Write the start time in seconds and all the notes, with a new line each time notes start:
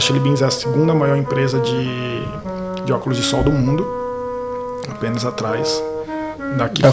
0.00 B3
0.62 A#3
1.23 B3
1.51 A#3
1.84 G#3
2.43 F#3
3.04 C#4
3.64 B3
4.87 G#3
5.45 D#3
6.06 D#4
6.37 C#4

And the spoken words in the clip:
Chili Beans é a segunda maior empresa de, de óculos de sol do mundo, apenas atrás da Da